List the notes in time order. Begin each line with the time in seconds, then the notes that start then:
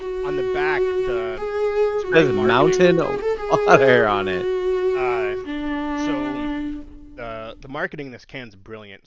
0.00 F#4
1.37 G#4
2.03 F#4
3.03 G#4
3.21 A4
3.37 G#4
4.08 F#4
5.45 D4